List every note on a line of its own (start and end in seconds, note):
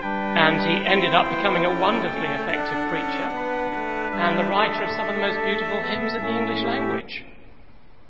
0.00 0.85 G3
0.00 0.82 D4
0.00 0.84 B4
0.00 2.47 G5
0.83 1.26 C4
0.83 2.07 E4
0.83 1.67 C5
1.26 1.67 B3
1.67 2.08 C#4
1.67 3.32 A4
2.07 2.49 A3
2.07 2.48 C#4
2.49 2.89 D4
2.49 5.78 D4
2.49 4.12 F#5
2.89 3.30 C#4
3.30 3.72 B3
3.30 4.54 B4
3.74 4.12 A3
4.12 4.52 G3
4.12 7.00 E5
4.52 6.16 A3
4.52 6.60 A4
5.78 6.17 B3
6.17 7.01 A2
6.17 6.99 C#4
6.62 7.01 G4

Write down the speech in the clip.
and he ended up becoming a wonderfully effective preacher and the writer of some of the most beautiful hymns in the English language.